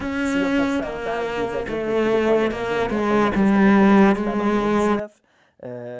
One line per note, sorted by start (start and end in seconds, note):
0.00 0.83 C#4
0.83 1.66 A#3
1.67 2.51 A3
2.51 2.89 A#3
2.89 3.31 G#3
3.35 4.16 G3
4.16 4.99 G#3